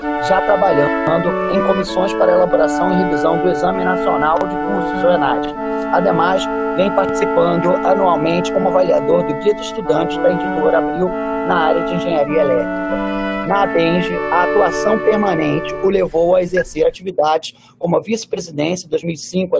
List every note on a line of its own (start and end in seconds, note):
0.00 0.61 D4
0.00 0.63 D4
0.00 1.54 A4
0.00 0.61 F#5
0.62 1.25 C#4
0.62 1.22 E4
0.62 1.23 E5
1.22 1.53 F#3
1.22 1.83 F#4
1.22 1.85 D5
1.53 1.84 G3
1.53 1.84 B4
1.84 2.46 A3
1.84 2.45 E4
1.84 12.88 A4
1.84 2.44 C#5
2.44 3.71 D3
2.44 3.67 D4
2.44 3.66 F#5
3.66 4.29 C#4
3.66 4.27 E5
3.72 4.30 A3
4.30 4.60 D3
4.30 5.52 D4
4.30 5.52 F#5
4.60 4.91 E3
4.92 5.22 F#3
5.24 5.53 D3
5.52 9.82 A3
5.52 9.81 C#4
5.52 9.82 E5
9.82 10.11 D3
9.82 11.05 D4
9.82 11.04 F#5
10.11 10.42 E3
10.44 10.73 F#3
10.73 11.03 D3
11.04 12.27 A3
11.04 12.24 C#4
11.04 12.27 E5
12.24 12.88 F#3
12.24 13.47 D4
12.24 12.56 D5
12.56 14.09 E5
12.88 13.49 G3
12.88 13.47 B4
13.47 14.10 A3
13.47 14.12 C#4
13.47 15.92 A4
14.10 15.94 D3
14.10 15.96 F#4
14.10 15.95 D5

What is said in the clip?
já trabalhando em comissões para elaboração e revisão do Exame Nacional de Cursos, o ENAD. Ademais, vem participando anualmente como avaliador do Guia do Estudante da editora Abril na área de Engenharia Elétrica. Na ABENGE, a atuação permanente o levou a exercer atividades como vice-presidência de 2005 a